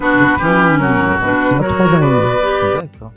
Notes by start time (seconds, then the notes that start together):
0.00 B3 D4 F#4 B4
0.38 E3 C#4 G4
0.78 F#3 F#4 A#4
1.19 B2 D4 B4
1.58 F#3 F#4 A#4 C#5
2.00 B3 B4 D5
2.41 G4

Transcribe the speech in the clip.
depuis euh, qui a trois ans et demi D'accord.